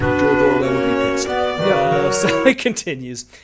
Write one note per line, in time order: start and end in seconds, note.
0.00 0.62 B3
0.00 0.63 D4
0.00 1.58 F#4
0.00 0.62 B4
0.62 1.25 A#3
0.62 1.26 C#4
0.62 1.24 C#5
1.24 1.58 B3
1.24 1.87 D5
1.58 1.89 D#3
1.58 2.21 F#4
1.58 1.89 B4
1.89 2.52 F#3
1.89 2.52 A#4
1.89 2.52 C#5
2.21 2.52 E4